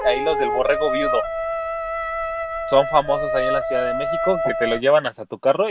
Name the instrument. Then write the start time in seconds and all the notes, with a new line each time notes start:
flute
0.00 G#4
0.63 D#5
1.22 E5
3.04 D#5
3.60 E5